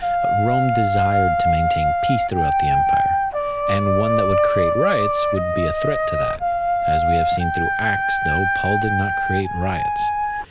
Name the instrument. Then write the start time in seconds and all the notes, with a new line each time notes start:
flute
0.00 F5
2.31 G5
3.32 D5
5.34 D#5
6.39 F5
7.38 G5
9.42 G#5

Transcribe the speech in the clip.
Rome desired to maintain peace throughout the empire, and one that would create riots would be a threat to that. As we have seen through Acts, though, Paul did not create riots.